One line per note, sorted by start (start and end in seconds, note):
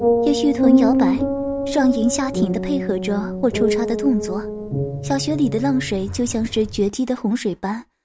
0.00 0.58 A#3
0.58 1.17 C4
1.18 2.34 C#4
2.34 3.51 F#3
3.53 4.71 G#3
4.71 5.89 C#3